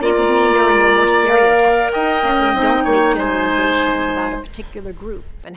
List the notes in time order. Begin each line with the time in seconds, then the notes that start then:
0.00 A#3 F4 D5 A#5
1.27 A#4 F5
1.91 D#4 D#5 G5
2.23 C#4
2.54 C4 D#4
2.84 A#3 C#5
3.16 G#3 C5 G#5